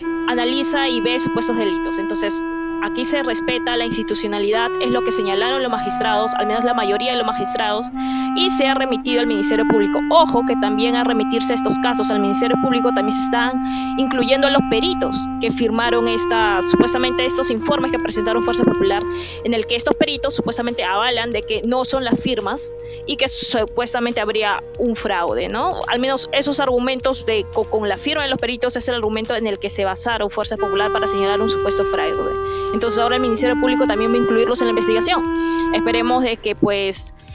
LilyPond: \new Staff \with { instrumentName = "clarinet" } { \time 4/4 \tempo 4 = 53 e'1 | fis'4 b2 c'4 | d'4 c'2.~ | c'2 f'4. e'8 |
f'4 ais'2.~ | ais'1~ | ais'2. g'4~ | g'4 gis'8 d'8 g'8 f'8 e'4 | }